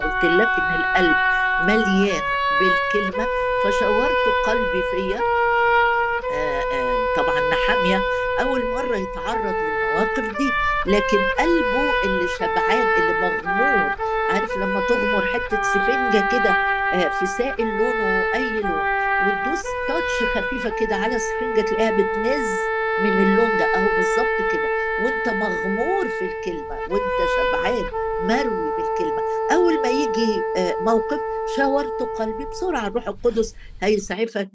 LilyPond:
\new Staff \with { instrumentName = "oboe" } { \time 4/4 \tempo 4 = 58 fis'2 cis''4 b'4~ | b'4 ais'4 b'2~ | b'4 a'4 d''8 c''8 b'4 | a'4 g'8 a'8 b'4 g'4~ |
g'4 a'4 g'4 b'4 | a'1~ | a'2 b'4 a'4~ | a'1 | }